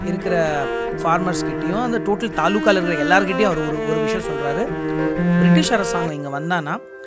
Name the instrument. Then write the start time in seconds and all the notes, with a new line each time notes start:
cello
0.00 G3
0.21 A3
0.48 A#3
0.92 D#3
2.33 D#4
2.81 D4
3.28 C4
3.53 A#3
3.74 A3
4.20 A#3
4.69 D#3
5.17 F3
5.63 A#3